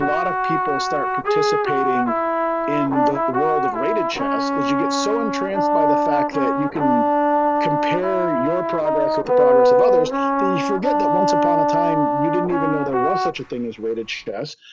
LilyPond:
\new Staff \with { instrumentName = "trombone" } { \time 4/4 \tempo 4 = 144 fis'2. gis'4 | fis'4 e'2 d'8 e'8 | fis'4 e'4 cis'2~ | cis'4~ cis'16 d'2 cis'8.~ |
cis'16 d'2. e'8.~ | e'4~ e'16 dis'4 b4.~ b16~ | b16 cis'4.~ cis'16 d'2~ | d'2 cis'4 fis'4 | }